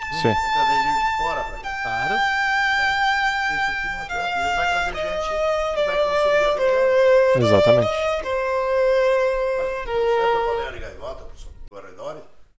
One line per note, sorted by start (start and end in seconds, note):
0.00 1.63 A5
1.63 4.08 G5
4.08 4.91 F5
4.94 5.76 D#5
5.76 6.58 D5
6.58 7.40 C5
7.40 7.80 D5
7.80 8.22 D#5
8.23 9.86 C5
9.86 10.68 A#4